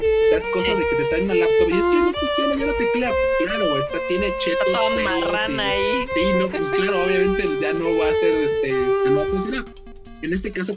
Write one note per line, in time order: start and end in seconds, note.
0.00 0.40 A4
0.40 1.26 A#4
1.29 1.70 A4
1.70 2.13 F4
2.13 2.57 D5
2.58 3.02 A#4
3.05 3.46 C5
3.46 3.88 D5
3.88 5.62 C5
5.62 6.06 B4
6.06 6.49 C5
6.52 7.82 G4
7.83 8.69 A4
8.69 9.56 G4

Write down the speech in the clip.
O sea, es cosa de que te traen una laptop y es que no funciona, ya no teclea. Pues claro, güey, está, tiene chetos. Está toda marrana ahí. Sí, no, pues claro, obviamente ya no va a ser, este, ya no va a funcionar. En este caso